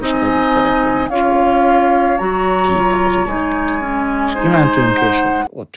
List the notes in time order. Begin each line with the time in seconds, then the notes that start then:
0.00 C4 D#4 D#5 G#5
1.08 C#4 F4 C#5 F5
2.17 F#3 F#4 A#5
2.75 F4
3.25 G#3 D#4 G#5
3.80 C#4
4.34 D#4 C5
4.94 F#5